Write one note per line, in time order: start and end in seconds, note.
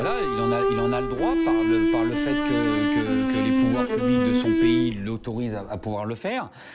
0.00 1.17 G4
1.18 2.12 E4
2.12 3.04 D4
3.04 3.74 C4
3.74 3.86 B3
3.88 3.97 A3
3.97 4.43 B3
4.43 4.90 E4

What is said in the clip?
Voilà, il en a, il en a le droit par le par le fait que que, que les pouvoirs publics de son pays l'autorisent à, à pouvoir le faire.